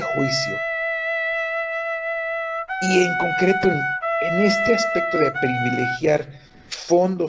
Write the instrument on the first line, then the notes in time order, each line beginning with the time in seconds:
trumpet
0.00 E5
2.68 F#5
4.01 E5
5.34 F#5